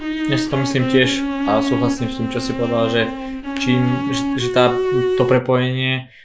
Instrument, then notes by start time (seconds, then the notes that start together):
viola
0.00 D#4
0.50 C#4
0.78 C4
1.01 C#4
1.96 C4
3.43 C#4
4.39 F#4